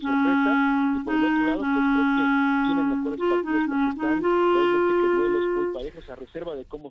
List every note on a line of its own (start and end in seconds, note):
0.00 1.04 C#4
1.04 1.57 D#4
1.57 3.15 C#4
3.17 3.43 F4
3.43 3.66 D#4
3.66 3.92 C#4
3.95 4.20 D#4
4.20 5.78 F4